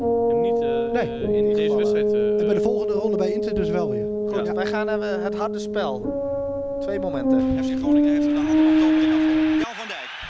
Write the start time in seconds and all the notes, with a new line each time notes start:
0.00 A#3
1.23 G#3
6.04 C#4
7.22 C4
7.83 D4
8.43 D#4